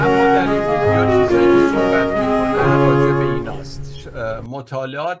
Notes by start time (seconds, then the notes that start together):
0.00 F#3 C#4 A#4 F#5
0.45 G#3 G#4 D#5
0.64 A#3
0.84 G#2 C4
1.08 F#4
1.27 A#3 C#4 F4 C#5
1.53 G#3
1.72 F#3 A#4 D#5
2.15 G#3 C4 G#4
2.55 C#3 F4 C#5